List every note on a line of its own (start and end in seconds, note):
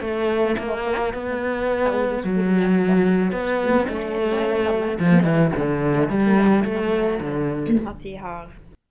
0.00 0.55 A3
0.58 1.13 A#3
1.13 2.23 B3
2.23 3.31 F#3
3.31 3.86 B3
3.88 4.98 A3
4.99 5.23 F3
5.23 5.51 E3
5.55 6.09 D3
6.09 6.64 G3
6.64 7.19 A3
7.20 7.75 D3